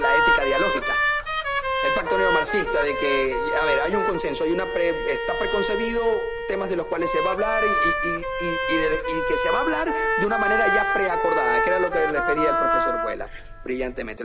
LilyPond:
\new Staff \with { instrumentName = "oboe" } { \time 4/4 \tempo 4 = 146 ais'4 c''4 d''4 dis''8 cis''8 | c''4 ais'4 gis'8 ais'8 c''4 | ais'4. a'8 ais'2~ | ais'1~ |
ais'4 c''4 d''2 | c''2 b'2 | a'4 g'2 a'4~ | a'4 g'8 f'8 e'2 | }